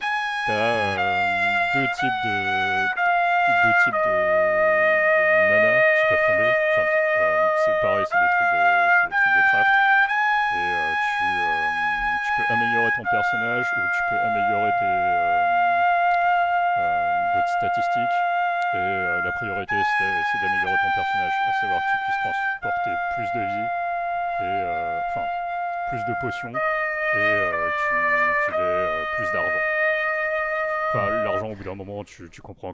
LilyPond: \new Staff \with { instrumentName = "trumpet" } { \time 4/4 \tempo 4 = 61 gis''4 f''4 fis''4 f''4 | dis''1~ | dis''16 f''4 g''4 gis''4.~ gis''16~ | gis''4~ gis''16 f''2~ f''8.~ |
f''1 | gis''4 g''2 f''4~ | f''2. dis''4 | d''4 dis''2. | }